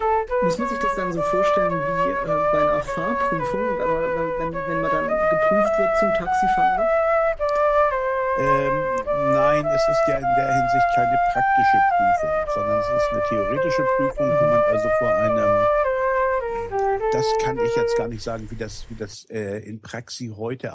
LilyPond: \new Staff \with { instrumentName = "flute" } { \time 4/4 \tempo 4 = 106 a'8 b'8 cis''4 d''4 cis''4 | d''4 cis''4 b'2 | cis''4 dis''4 e''4 fis''4 | e''4 d''4 c''2 |
d''4 e''4 f''2 | g''4 f''8 dis''8 d''2 | c''4 d''4 dis''4 d''4 | c''4 ais'8 g'8 a'4 ais'4 | }